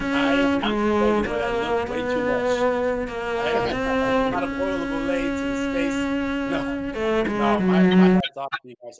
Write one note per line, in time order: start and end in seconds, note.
0.00 0.60 C#4
0.62 1.24 G#3
1.25 1.87 A#3
1.87 3.07 B3
3.07 3.69 A#3
3.70 4.32 C4
4.34 6.94 C#4
6.94 7.25 A3
7.27 7.58 G#3
7.58 8.20 F#3